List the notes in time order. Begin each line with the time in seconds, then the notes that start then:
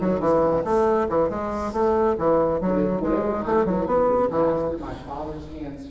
0.00 F#3
0.20 E3
0.64 A3
1.09 E3
1.29 G#3
1.72 A3
2.18 E3
2.60 F#3
3.02 G#3
3.45 A3
3.65 F#3
3.86 B3
4.30 E3